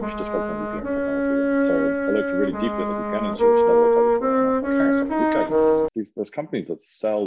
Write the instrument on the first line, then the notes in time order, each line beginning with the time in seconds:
bassoon
0.00 G#3
0.82 C#4
2.52 G#3
3.38 A#3
4.20 C4
4.62 C#4
5.09 D#4
5.49 D#3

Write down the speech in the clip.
we should just focus on vpn technology. And so i looked really deeply at the vpn industry which i never looked at before. And i was like hang on a second these guys these those companies that sell